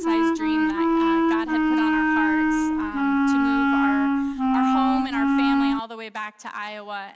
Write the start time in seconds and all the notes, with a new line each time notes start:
0.00 E4
0.36 D#4
0.73 E4
1.44 D#4
2.92 C#4
4.35 C4
5.09 C#4